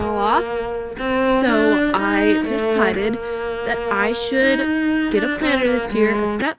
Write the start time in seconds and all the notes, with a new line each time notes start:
0.00 A#3
0.98 C4
1.46 D4
1.98 D#4
2.45 A3
2.95 A#3
4.40 D#4
5.15 D4
5.41 C4
5.65 A#3
5.90 G#3